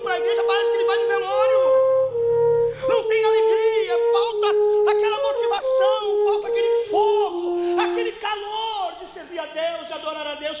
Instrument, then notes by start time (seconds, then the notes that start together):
horn
0.00 A#4
1.28 C5
2.10 A#4
2.80 C5
3.01 A4
3.87 A#4
4.29 G#4
5.14 C#5
5.34 A#4
5.61 C5
6.00 G#4
6.44 A#4
6.86 G#4
7.29 F4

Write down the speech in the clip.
para a igreja, parece que ele vai no velório. Não tem alegria, falta aquela motivação, falta aquele fogo, aquele calor de servir a Deus, de adorar a Deus,